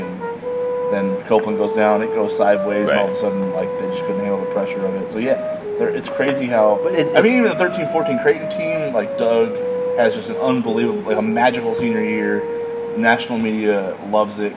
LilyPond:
\new Staff \with { instrumentName = "horn" } { \time 4/4 \tempo 4 = 144 b'8 ais'8 b'2 a'4~ | a'2 d''8 c''8 b'4~ | b'1~ | b'8 dis''4 gis'4 cis''4 b'8~ |
b'4. cis''8 dis''8 e''4. | dis''4. cis''4 b'4.~ | b'8 ais'4 gis'4 fis'8 gis'8 ais'8~ | ais'1 | }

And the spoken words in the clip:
and then Copeland goes down, it goes sideways, and all of a sudden, like they just couldn't handle the pressure of it. So yeah, it's crazy how. But it- I mean, even the 13-14 Creighton team, like Doug, has just an unbelievable, like a magical senior year. National media loves it.